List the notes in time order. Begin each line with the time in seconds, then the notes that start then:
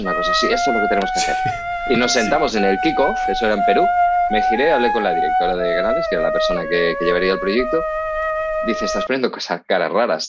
0.03 D#5
0.50 F5
1.00 F#5
1.50 F5
2.53 F#5
3.54 F5
4.29 F#5
4.53 G#5
5.03 F#5
5.57 E5
6.06 D#5
6.55 C#5
7.56 D#5